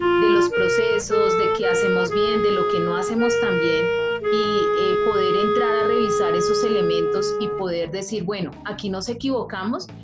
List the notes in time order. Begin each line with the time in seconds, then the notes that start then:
0.00 F4
0.50 A#4
1.08 A4
1.60 A#4
2.08 G#4
3.16 A#4
4.21 G#4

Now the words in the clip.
de los procesos, de qué hacemos bien, de lo que no hacemos tan bien y eh, poder entrar a revisar esos elementos y poder decir, bueno, aquí nos equivocamos,